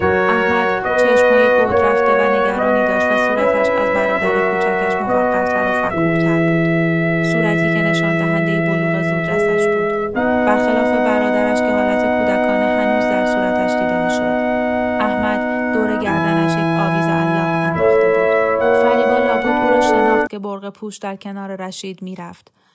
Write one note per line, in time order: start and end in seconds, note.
0.00 0.83 F#3
0.00 3.37 F#4
0.00 0.85 A#4
0.00 0.83 C#5
0.83 1.68 B3
0.83 1.67 B4
0.83 1.68 D#5
1.67 2.54 A#3
1.67 2.52 C#5
1.67 2.54 C#5
2.53 3.37 B3
2.53 4.22 B4
2.53 3.36 D#5
3.36 4.21 C#4
3.36 4.22 E4
3.36 5.05 E5
4.21 5.05 F#3
4.21 5.92 F#4
4.21 5.06 A#4
5.06 5.90 B3
5.06 17.73 B4
5.06 5.90 D#5
5.90 9.29 E3
5.90 10.14 G#4
5.90 10.12 E5
9.29 10.13 G#3
10.14 16.05 B3
10.14 16.05 D#4
10.14 16.04 F#5
16.04 17.74 E3
16.04 19.44 E4
16.04 17.73 G#5
17.74 18.59 A3
17.74 19.44 C#5
17.74 18.59 E5
18.59 19.43 A#3
18.59 20.27 F#5
19.43 20.27 B3
19.43 20.27 D4
19.43 19.85 B4
19.85 20.27 A4